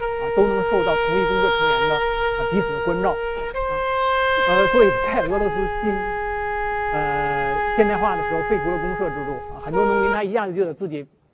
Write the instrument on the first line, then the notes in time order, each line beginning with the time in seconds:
oboe
0.00 A#4
3.54 C5
5.29 G#4
9.72 A#4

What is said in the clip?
啊，都能受到同一公社成员的啊彼此的关照，啊，呃，所以在俄罗斯近，呃现代化的时候废除了公社制度，啊，很多农民他一下子觉得自己。